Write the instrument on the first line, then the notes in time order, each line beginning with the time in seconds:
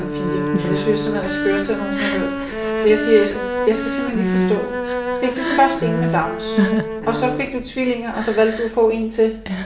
cello
0.00 D3
1.25 D4
1.65 C#4
2.50 A3
2.88 D4
3.33 B3
3.71 C#4
4.14 F#3
4.54 B3
5.36 E4
5.79 E3
6.23 A3
7.02 D3